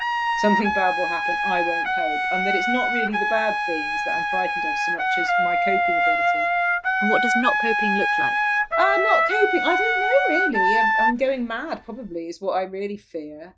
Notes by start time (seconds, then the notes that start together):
0.00 A#5
0.64 G#5
1.85 F#5
3.12 G#5
4.98 F#5
5.27 F5
6.84 F#5
7.42 G#5
8.71 E5
9.29 F#5
10.53 A5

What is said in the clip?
Something bad will happen, I won't cope. And that it's not really the bad things that I'm frightened of so much as my coping ability. And what does not coping look like? Uh, not coping. I don't know really. I mean, going mad probably is what I really fear.